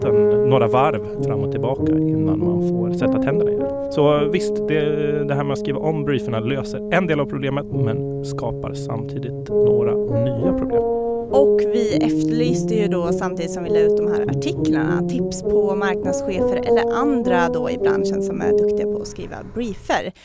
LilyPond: \new Staff \with { instrumentName = "tuba" } { \time 4/4 \tempo 4 = 101 gis2 cis4 dis4 | f4 c'8 gis8 cis'4 gis4~ | gis1~ | gis4 cis2. |
gis4 cis'8 c'8 ais4 gis4 | dis4 f4 fis4 gis4 | cis8 dis8 f8 fis8 gis4 cis'8 b8 | ais4 b4 g4 gis4 | }